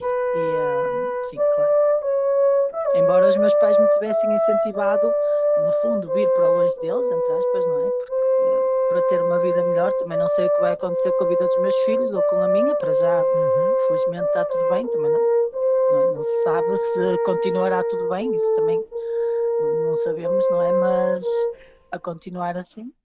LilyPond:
\new Staff \with { instrumentName = "horn" } { \time 4/4 \tempo 4 = 89 b'2 d''4 cis''4 | e''16 cis''8. d''4 e''4 d''4~ | d''4 c''4 b'2 | c''2. d''4 |
c''2 d''4 c''4~ | c''4 d''8 c''8 ais'4 c''4 | ais'2. a'4 | ais'2 c''4. ais'8 | }